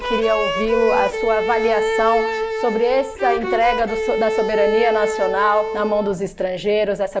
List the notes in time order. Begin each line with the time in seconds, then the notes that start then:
0.00 B4
0.21 C#5
0.68 B4
1.11 A4
3.18 G4
3.42 F#4
3.61 B4
3.87 A4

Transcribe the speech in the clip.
queria ouvi-lo, a sua avaliação sobre essa entrega do, da soberania nacional na mão dos estrangeiros, essa